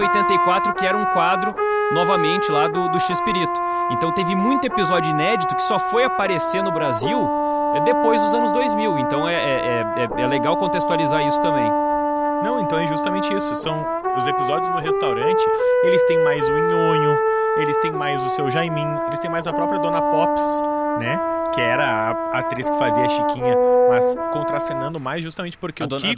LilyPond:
\new Staff \with { instrumentName = "trombone" } { \time 4/4 \tempo 4 = 77 f'4 fis'4 gis'4. fis'8 | f'2 fis'2 | e'4 d'2. | e'4 d'2.~ |
d'4. e'8 fis'4 g'8 a'8 | b'4 a'2 fis'4 | e'4 d'2 e'4~ | e'4 d'4 b4 e'4 | }